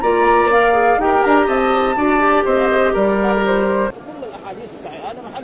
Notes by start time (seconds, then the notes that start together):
0.00 A#3 F4 D5 A#5
0.50 A#4 F5
0.72 G#4
0.97 D#4 G4 G5
1.03 A#4
1.23 D4 A#5
1.46 C4 D#5 A5
1.96 D4 F#4 D5
2.18 G4
2.44 C4 C5 D#5
2.92 G3 A#4 D5
3.46 C5